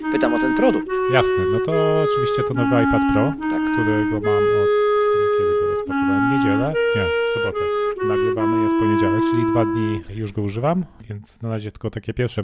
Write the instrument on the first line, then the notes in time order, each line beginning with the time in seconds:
clarinet
0.00 D#4
0.86 F#4
1.68 G#4
2.51 C#4
3.37 D#4
4.20 G#4
5.85 C#4
6.70 A#4
7.52 G#4
7.95 F#4
8.36 E4